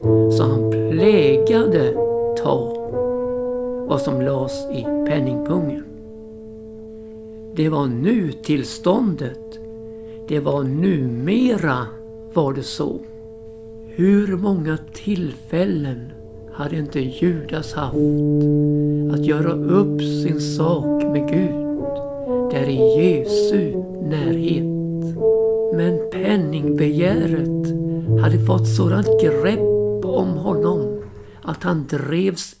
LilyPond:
\new Staff \with { instrumentName = "tuba" } { \time 4/4 \tempo 4 = 62 a,4 a4 ais4 b4 | cis'4 d'4 a2~ | a1~ | a1~ |
a2~ a8 d4.~ | d4. d'4 cis'8 b8 a8 | gis8 fis8 e4 a4 fis8 d8 | e4 a,4 a8 gis8 fis8 gis8 | }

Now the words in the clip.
så han plägade ta vad som lades i penningpungen. Det var nu-tillståndet. Det var numera var det så. Hur många tillfällen hade inte Judas haft att göra upp sin sak med Gud där i Jesu närhet. Men penningbegäret hade fått sådant grepp om honom att han drevs